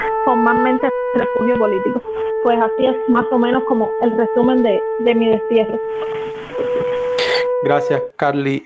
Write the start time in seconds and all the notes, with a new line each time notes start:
0.00 A4
0.79 B4
2.04 A4
6.51 B4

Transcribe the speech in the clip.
formalmente refugio político. pues así es más o menos como el resumen de, de mi destierro. Gracias, Carly.